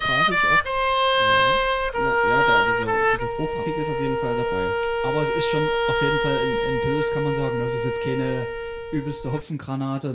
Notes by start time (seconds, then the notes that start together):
0.00 D#5
0.30 D5
0.64 C5
1.93 A#4
2.86 A4
3.18 A#4